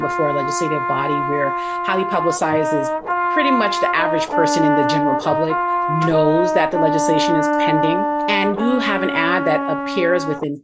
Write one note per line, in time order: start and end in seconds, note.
0.00 2.40 F4
2.40 3.02 D#4
3.08 3.96 F4
3.96 4.27 D#4
4.31 5.23 D4
5.23 5.49 D#4
5.49 6.10 F4
6.12 6.72 D#4
6.72 8.56 D4
8.58 10.42 C#4